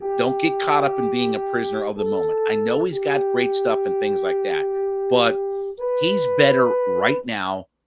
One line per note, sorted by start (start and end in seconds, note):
0.00 1.94 G4
1.96 2.91 A4
2.91 5.78 G4
5.78 7.23 B4